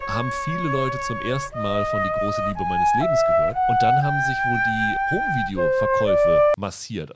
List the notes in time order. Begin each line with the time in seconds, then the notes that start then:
0.00 C#5
1.52 D#5
2.55 G#5
3.00 E5
3.53 F#5
4.01 G5
5.56 C5
6.05 D5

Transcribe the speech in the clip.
haben viele Leute zum ersten Mal von Die große Liebe meines Lebens gehört. Und dann haben sich wohl die Home-Video-Verkäufe massiert.